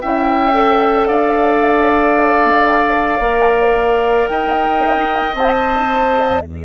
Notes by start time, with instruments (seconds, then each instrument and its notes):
0.00 bassoon C#4, clarinet E4, oboe E5, flute G5
0.52 clarinet A4
1.07 bassoon D4, oboe D5, flute F5
3.19 bassoon A#3, clarinet A#4
4.27 bassoon D#4, oboe D#5, flute G5
5.34 bassoon C4, clarinet C5, flute A5